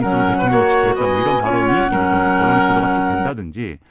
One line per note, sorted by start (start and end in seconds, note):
0.00 0.50 F#3
0.00 0.46 C#4
0.00 0.36 A#4
0.00 0.96 F#5
0.38 0.50 B4
0.46 0.95 A#3
0.46 1.40 F#4
0.46 0.95 C#5
0.95 1.43 B3
0.95 1.42 D#5
0.95 1.65 G#5
1.44 1.91 C#4
1.44 1.89 F4
1.44 1.91 C#5
1.65 3.31 F#5
1.89 3.31 F#3
1.89 3.30 C#4
1.89 3.31 A#4